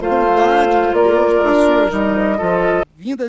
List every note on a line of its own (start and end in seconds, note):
0.00 0.92 A3
0.00 1.88 F4
0.00 0.96 C5
0.00 0.94 F5
0.92 1.40 A#3
0.92 2.37 A#4
0.92 1.89 D5
1.43 1.91 D4
1.88 2.39 G3
1.88 2.36 D#4
1.88 2.83 D#5
2.37 2.83 F3
2.37 2.83 F4
2.37 2.83 A4